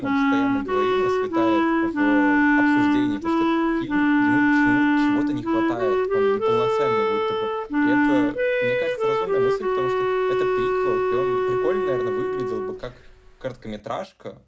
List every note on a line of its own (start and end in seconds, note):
0.00 0.64 C#4
0.65 1.29 F#4
1.29 1.92 E4
1.92 3.20 D4
3.21 3.84 E4
3.87 5.42 D4
5.42 5.74 E4
5.75 6.07 F#4
6.08 6.39 G4
6.39 7.66 A4
7.69 8.33 D4
8.34 8.97 B4
8.97 9.26 A4
9.26 9.58 G4
9.59 12.78 F#4